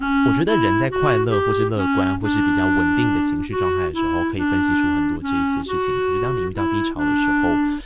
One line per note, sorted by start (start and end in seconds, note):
0.00 0.43 C#4
0.45 0.88 E4
0.88 1.27 F#4
1.27 1.71 G4
1.75 2.19 C#4
2.21 3.49 D4
3.49 3.91 F#4
3.91 4.35 E4
4.35 5.20 D4
5.20 5.63 C#4
5.65 6.52 F#4
6.53 6.94 E4
6.94 7.81 D4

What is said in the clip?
我觉得人在快乐或是乐观或是比较稳定的情绪状态的时候，可以分析出很多这一些事情。可是当你遇到低潮的时候，